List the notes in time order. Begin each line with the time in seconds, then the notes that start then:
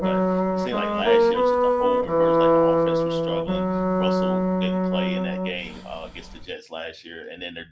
0.00 F#3
0.71 G#3
1.04 A#3
1.33 B3
2.07 E3
3.46 F#3